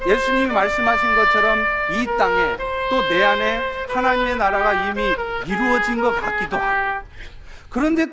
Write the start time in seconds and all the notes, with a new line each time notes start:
0.00 C5
0.48 D5
2.05 A#4
2.58 C5
3.88 B4
4.43 G4
4.95 C5
5.17 A#4
5.49 G#4
5.96 A#4
6.21 G#4
6.51 G4